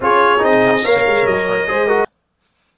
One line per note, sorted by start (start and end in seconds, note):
0.00 0.40 C#4
0.00 0.38 F4
0.00 0.84 G#4
0.00 0.44 C#5
0.38 0.84 C4
0.38 0.80 D#4
0.38 0.86 D#5
0.83 1.04 A#3
0.83 1.66 A#4
0.83 1.67 C#5
0.83 1.26 F5
1.06 1.25 G#3
1.25 1.67 F#3
1.25 2.05 D#5
1.67 2.05 G#3
1.67 1.88 G#4
1.67 1.87 C5
1.87 2.05 F#4
1.87 2.05 A#4